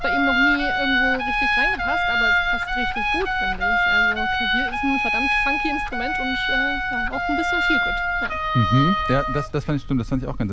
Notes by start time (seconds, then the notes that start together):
0.00 F5
0.58 F#5
1.19 G#5
1.78 F5
2.66 F#5
2.94 G#5
3.24 F#5
3.60 F5
4.15 F#5
4.71 G#5
5.91 F#5
7.12 F5
8.29 D#5